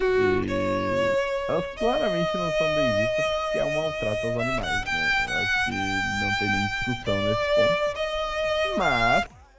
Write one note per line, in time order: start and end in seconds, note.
0.00 0.43 F#4
0.47 1.76 C#5
1.76 4.38 D#5
4.38 4.60 E5
4.63 4.85 F#5
4.85 5.27 G5
5.27 5.71 F#5
5.71 7.03 G5
7.06 7.94 D5
7.95 8.80 D#5
8.80 9.24 F5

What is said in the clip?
E elas claramente não são bem vistas porque é um maltrato aos animais, né? Eu acho que não tem nem discussão nesse ponto. Mas,